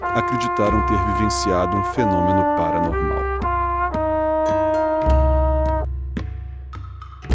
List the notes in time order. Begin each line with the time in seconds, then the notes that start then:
0.02 F4
1.95 D4
2.91 G4
3.43 F4
3.91 D#4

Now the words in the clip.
acreditaram ter vivenciado um fenômeno paranormal.